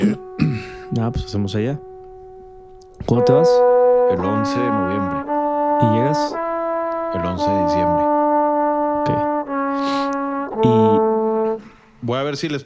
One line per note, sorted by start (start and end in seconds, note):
0.00 3.12 F#4
3.12 4.17 B3
4.22 5.25 C#4
5.25 6.31 D4
6.33 7.36 E4
7.36 9.45 D4
9.45 10.51 C#4
10.53 11.58 A3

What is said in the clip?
¿eh? Ah, pues hacemos allá. ¿Cuándo te vas? El 11 de noviembre. ¿Y llegas? El 11 de diciembre. Ok. Y Voy a ver si les